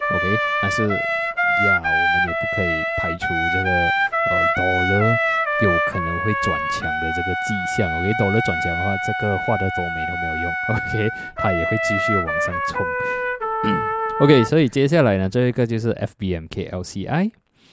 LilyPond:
\new Staff \with { instrumentName = "trumpet" } { \time 4/4 \tempo 4 = 132 d''2 e''4 f''4 | g''4 e''2 fis''4 | g''4 e''4 fis''4 e''4 | d''4 cis''2 fis''4~ |
fis''1~ | fis''1~ | fis''4 e''2 d''8 cis''8 | b'4. a'2~ a'8 | }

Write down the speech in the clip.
OK，但是 呀，我们也不可以排除这个呃 dollar 有可能会转强的这个迹象。OK，dollar 转强的话，这个画的多美都没有用。OK， 它也会继续往上冲。OK，所以接下来呢，这一个就是 FBMKLCI，